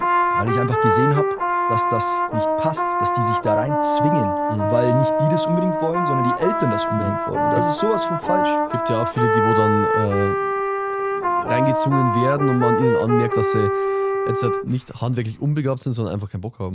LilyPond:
\new Staff \with { instrumentName = "trombone" } { \time 4/4 \tempo 4 = 131 f'4 g'8 a'4 g'8 f'4~ | f'4 dis'4 f'4. dis'8 | d'2 dis'2~ | dis'4 f'4 e'2 |
d'4 e'4 d'4 e'4 | a'2 g'2~ | g'8 f'8 dis'4 f'4 g'8 a'8 | ais'8 gis'8 g'2. | }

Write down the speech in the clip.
weil ich einfach gesehen habe, dass das nicht passt, dass die sich da rein zwingen, weil nicht die das unbedingt wollen, sondern die Eltern das unbedingt wollen. Und das ist sowas von falsch. Gibt ja auch viele, die wo dann äh, reingezwungen werden und man ihnen anmerkt, dass sie jetzt halt nicht handwerklich unbegabt sind, sondern einfach keinen Bock haben.